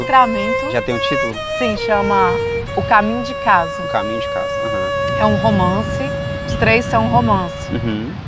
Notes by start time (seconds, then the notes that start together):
0.00 C5
0.87 C#5
1.33 D#5
1.75 A#4
2.66 C#5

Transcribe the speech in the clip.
Letramento. Já tem o título? Sim, chama O Caminho de Casa. O Caminho de Casa. Uhum. É um romance, os três são romance. Uhum.